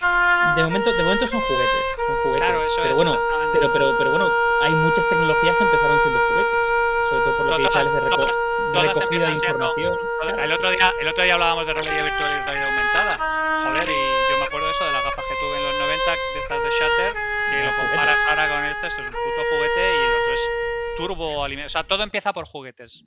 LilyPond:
\new Staff \with { instrumentName = "oboe" } { \time 4/4 \tempo 4 = 91 f'4 ais'4 c''4 ais'4~ | ais'1~ | ais'1~ | ais'1~ |
ais'2 g'4 gis'4 | dis'4 c''4 cis''4 c''4~ | c''4 ais'4 gis'2~ | gis'4 ais'2. | }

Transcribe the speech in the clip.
De momento, de momento son juguetes, son juguetes. Claro, eso pero es, bueno, exactamente. pero, pero, pero bueno, hay muchas tecnologías que empezaron siendo juguetes. Sobre todo por lo que dice Todas- Alex de, reco- todas- todas recogida de siendo- información. Claro, el, otro día, el otro día hablábamos de realidad virtual y realidad aumentada. Joder, y yo me acuerdo de eso, de las gafas que tuve en los 90, de estas de Shutter, que lo juguete. comparas ahora con esto, esto es un puto juguete y el otro es turbo. O sea, todo empieza por juguetes.